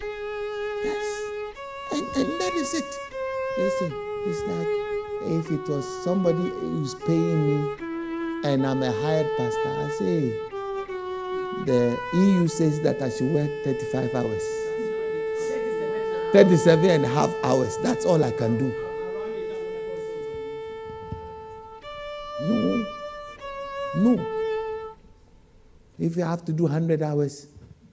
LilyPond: \new Staff \with { instrumentName = "violin" } { \time 4/4 \tempo 4 = 77 gis'2 cis''2 | c''4 gis'2 fis'4~ | fis'4 gis'4 e'4 a'4~ | a'4. g'8 fis'4 b'4 |
a'1~ | a'1~ | a'1 | d''2 cis''4 a'4 | }